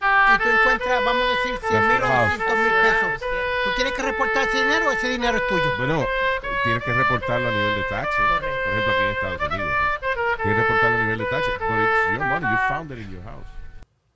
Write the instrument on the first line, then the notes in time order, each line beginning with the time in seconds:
oboe
0.01 G4
0.38 A4
0.79 B4
1.62 A4
2.01 G#4
2.38 A4
3.21 B4
4.01 A4
5.19 B4
6.00 C5
6.43 C#5
6.79 D5
7.21 C5
8.02 D5
8.41 C5
9.38 D5
9.49 E5
9.58 D5
10.01 C5
10.15 A#4
10.38 A4
11.18 B4
11.60 A4
12.19 G4
12.42 F#4